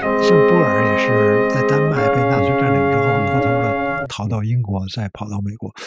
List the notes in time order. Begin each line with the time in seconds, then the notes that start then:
0.00 G#3 C4 G#4 D#5
1.92 C#4 F5
2.66 C#3
3.37 C#4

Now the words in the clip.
像波尔也是在丹麦被纳粹占领之后，偷偷的逃到英国，再跑到美国。